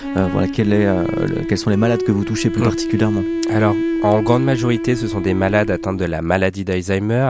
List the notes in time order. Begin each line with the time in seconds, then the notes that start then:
0.01 C#4
0.57 E4
1.66 F#4
2.20 E4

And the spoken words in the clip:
Euh, voilà, quel est, euh, quels sont les malades que vous touchez plus mm. particulièrement? Alors en grande majorité, ce sont des malades atteints de la maladie d'Alzheimer.